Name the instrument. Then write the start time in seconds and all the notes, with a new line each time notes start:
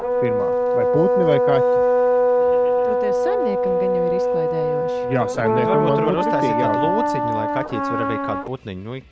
trombone
0.00 B3
5.39 A3
6.14 D4
7.69 C#4